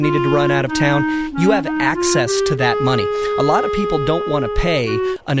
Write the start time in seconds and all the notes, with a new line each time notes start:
0.00 F4
0.65 D#4
1.30 C#4
1.62 D#4
1.93 F4
2.25 G4
2.56 G#4
4.84 F#4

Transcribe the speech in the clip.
needed to run out of town, you have access to that money. A lot of people don't want to pay an